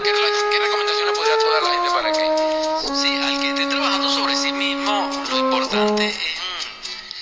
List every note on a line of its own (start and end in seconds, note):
0.00 1.21 G#4
1.21 1.61 A4
1.61 2.01 F4
2.01 2.83 D#4
2.86 5.28 C#4
5.28 5.69 C4
5.72 6.12 G#3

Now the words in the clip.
qué, recomendación le podría dar a la gente para que? Sí, al que esté trabajando sobre sí mismo, lo importante es